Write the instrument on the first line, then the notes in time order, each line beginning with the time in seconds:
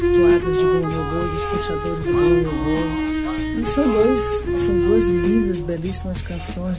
viola
0.00 F4
0.41 F#4
0.83 G#4
2.04 F4
2.45 D#4
3.62 G#4
4.45 F4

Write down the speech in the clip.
toadas de Boa Meu Boi, dos puxadores de Boa Meu Boi. E são, dois, são duas lindas, belíssimas canções